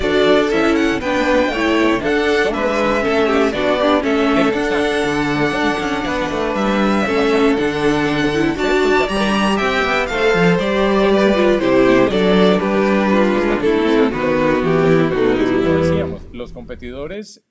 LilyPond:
<<
  \new Staff \with { instrumentName = "violin" } { \time 4/4 \tempo 4 = 119 d''4 e''8 fis''8 g''2 | fis''4 e''2 d''4 | e''4 fis''2.~ | fis''4 e''2 fis''4~ |
fis''4 a''4 ais''4 g''4 | f''4 d''2 c''4 | d''4 b'2 a'4 | b'4 g'4 fis'8 e'4. | }
  \new Staff \with { instrumentName = "violin" } { \time 4/4 a'2 b'4 cis''4 | a'4 b'4 a'8 g'8 fis'8 d'8 | a'1 | b'2 a'2~ |
a'4 d''2 e''4 | c''2 b'4 g'4 | a'4 g'4 f'4 e'4 | fis'4. e'8 dis'4 b4 | }
  \new Staff \with { instrumentName = "viola" } { \time 4/4 fis'4 e'4 d'4 e'4 | d'2 cis'4 d'8 g'8 | cis'4 d'2.~ | d'2 cis'4 d'4~ |
d'8 e'8 fis'4 g'2 | a'4 g'4. f'8 e'4 | d'2.~ d'8 c'8 | b2 a8 g4. | }
  \new Staff \with { instrumentName = "cello" } { \time 4/4 d'4 cis'4 b4 a4 | d'4 gis4 a4 b4 | a4 d'4 d4 d'8 cis'8 | b8 a8 g4 a4 d4~ |
d4 d'4 g4 c'8 b8 | a8 f8 g2 c4 | fis4 g4. gis8 a4 | dis4 e4 b,4 e,4 | }
>>